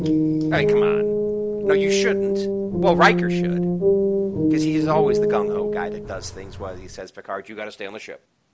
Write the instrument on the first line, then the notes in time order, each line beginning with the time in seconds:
tuba
0.00 D#3
0.55 G#3
1.63 G3
2.73 F3
3.79 G3
4.34 D#3
4.92 G#3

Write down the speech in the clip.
I mean, come on. No, you shouldn't. Well, Riker should, because he is always the gung ho guy that does things. While he says, "Picard, you got to stay on the ship."